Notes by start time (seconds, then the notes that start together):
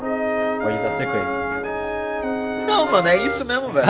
0.00 C4 D#4 G#4 D#5
0.59 C#4 F5
1.03 C#4
1.63 D#4 G#5
2.22 C4 F#5
2.81 C#4 F4 F5
3.13 G4 A#4